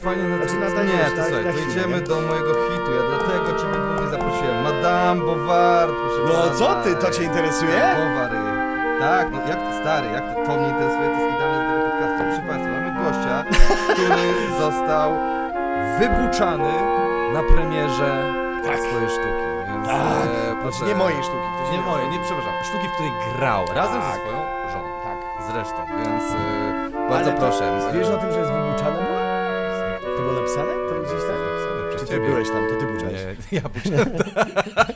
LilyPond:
<<
  \new Staff \with { instrumentName = "flute" } { \time 4/4 \tempo 4 = 58 c''2 d''4 dis''4 | f''8 dis''8 d''2 g''4~ | g''4 f''2 g''4 | gis''2 g''4 f''4 |
g''8 gis''16 ais''16 gis''8 g''2~ g''8 | a''2.~ a''8 g''8 | a''2 f''4 e''4 | fis''8 e''8 d''2 cis''4 | }
  \new Staff \with { instrumentName = "oboe" } { \time 4/4 a'2 ais'2 | c''4 ais'2 d''4 | g'4 c''4 ais'2 | gis'8 ais'8 c''4. ais'8 gis'4 |
cis''4 c''4 cis''4 c''4~ | c''1~ | c''4 e''4 a'8 b'8 cis''4~ | cis''2 b'4 a'4 | }
  \new Staff \with { instrumentName = "clarinet" } { \time 4/4 f'2. g'4 | f'2. d'4 | dis'2 d'4 dis'8 d'8 | c'4 f'4. e'8 f'4~ |
f'2. e'4 | f'1~ | f'4 e'4 f'8 g'8 a'4 | ais'4 fis'4 gis'4 e'4 | }
  \new Staff \with { instrumentName = "bassoon" } { \time 4/4 f2 ais4 a8 g8 | a4 ais2 b4 | c'8 ais8 gis4 ais4 dis4 | f8 g8 gis8 ais8 c'4 cis'8 c'8 |
ais4 c'4 ais4 c'4 | f2. f'4~ | f'8 e'8 d'8 cis'8 d'4 a8 g8 | fis4 b4 e4 a4 | }
>>